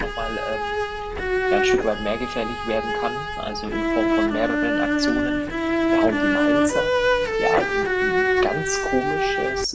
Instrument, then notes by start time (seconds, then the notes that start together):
cello
0.00 G#4
1.18 F#4
1.79 G#4
3.71 E4
4.29 D4
5.50 E4
6.10 D4
6.69 B4
7.26 A4
7.60 G4
7.86 F#4
8.46 G4